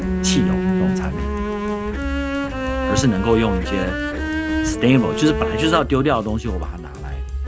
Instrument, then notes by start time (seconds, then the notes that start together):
cello
0.00 F#3
1.10 G#3
1.95 C#4
2.51 C4
3.05 A#3
3.65 C4
3.87 D4
4.17 D#4
4.72 A3